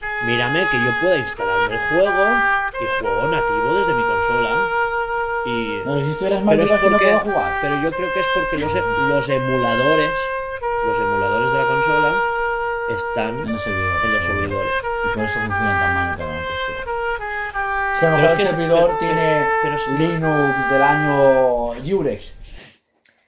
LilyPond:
\new Staff \with { instrumentName = "oboe" } { \time 4/4 \tempo 4 = 89 gis'2 ais'8 gis'8 g'4 | c''8 ais'2.~ ais'8~ | ais'4.~ ais'16 d''4 g'4 c''16~ | c''8. ais'4 c''2 ais'16~ |
ais'1 | d''4. c''8 ais'8 gis'8 g'4 | c''4 ais'8 gis'8 g'2 | a'2 g'2 | }